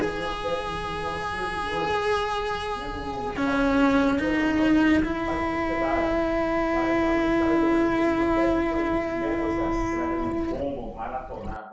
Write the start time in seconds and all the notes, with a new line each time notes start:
0.00 G#4
3.36 C#4
4.18 D#4
5.03 E4